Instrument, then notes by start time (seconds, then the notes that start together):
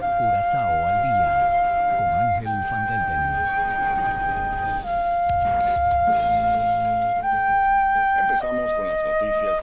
flute
0.00 F5
2.44 G5
4.82 F5
7.22 G5
8.41 D#5